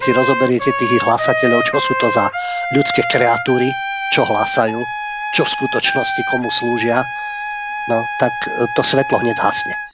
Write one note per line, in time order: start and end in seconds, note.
0.00 0.54 C5
0.58 1.17 C#5
1.17 1.73 D#5
1.73 2.31 C5
2.32 3.46 F5
3.46 4.63 G5
4.66 5.82 G#5
5.83 6.41 G5
6.42 9.91 G#5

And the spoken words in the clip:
si rozoberiete tých hlasateľov, čo sú to za ľudské kreatúry, čo hlasajú, čo v skutočnosti komu slúžia, no tak to svetlo hneď zhasne.